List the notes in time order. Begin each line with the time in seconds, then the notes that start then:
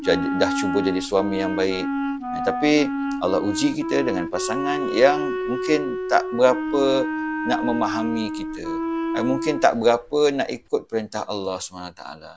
0.00 C#4
1.12 D#4
1.66 C#4
2.18 B3
2.72 C#4
3.22 D#4
3.76 E4
4.31 F#4
6.45 D#4
8.61 E4